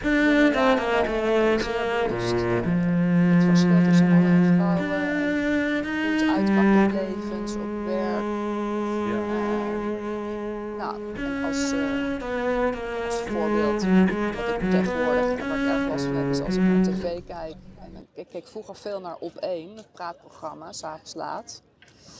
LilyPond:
\new Staff \with { instrumentName = "cello" } { \time 4/4 \tempo 4 = 113 d'4 c'8 ais8 a4 ais4 | ais,4 f2.~ | f4 d'2 dis'4 | g4 gis2.~ |
gis1~ | gis4 cis'2 b4 | ais4 gis4 fis8 gis8 ais8 fis8 | b4 cis'4 cis4 fis4 | }